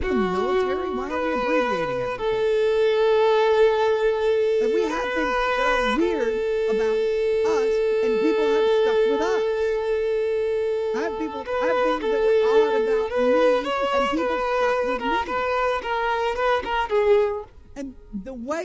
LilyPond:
\new Staff \with { instrumentName = "violin" } { \time 4/4 \tempo 4 = 110 fis'2 b'2 | a'1~ | a'4 b'2 a'4~ | a'1~ |
a'1~ | a'4 b'4 a'2 | b'4 cis''4 b'4. ais'8 | b'4 ais'4 b'8 ais'8 gis'4 | }